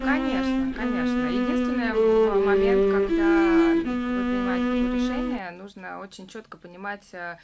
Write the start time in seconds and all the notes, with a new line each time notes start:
0.00 C4
0.79 B3
1.92 A3
2.31 G3
3.09 E4
3.85 B3